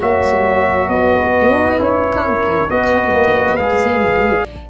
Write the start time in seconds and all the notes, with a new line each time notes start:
0.00 A#3 F#4 C#5 E5
0.88 B3 B4 D#5
1.78 C#4 E4 C#5
2.24 A#4
2.68 B3 F#4 B4 D#5
3.13 A#3
3.56 G#3 G#4 F5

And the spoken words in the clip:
その病院関係のカルテを全部